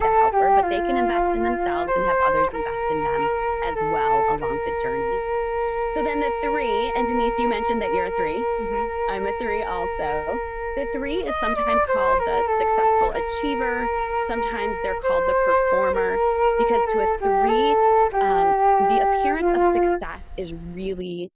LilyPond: \new Staff \with { instrumentName = "flute" } { \time 4/4 \tempo 4 = 96 a'8 g'8 f'2 c''4 | ais'2 a'4 ais'4~ | ais'1~ | ais'1~ |
ais'2 dis''8 d''8 c''8 ais'8 | a'4 ais'2. | c''4. ais'4. a'8 g'8 | a'4 g'2 f'4 | }